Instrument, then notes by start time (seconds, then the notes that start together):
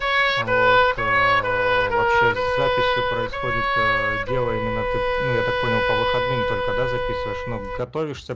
oboe
0.00 C#5
0.47 B4
0.97 C#5
1.43 B4
1.90 A#4
2.35 B4
3.32 C#5
4.26 B4